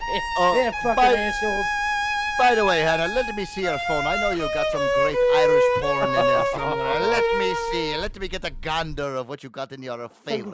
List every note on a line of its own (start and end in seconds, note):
0.00 0.72 A#5
0.72 3.62 G#5
3.62 4.35 F5
4.39 4.75 D#5
4.75 5.11 C#5
5.13 5.81 B4
5.81 6.55 C#5
6.58 8.04 A#4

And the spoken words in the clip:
Oh, They're fucking but- assholes. By the way, Hannah, let me see your phone. I know you've got some great Irish porn in there somewhere. let me see. Let me get a gander of what you got in your That's favorites.